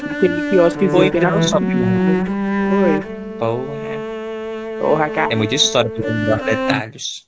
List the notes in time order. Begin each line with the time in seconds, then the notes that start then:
0.00 D4
0.74 D3
1.14 E3
1.51 F#3
2.27 G3
3.02 A3
6.03 D4
6.39 C4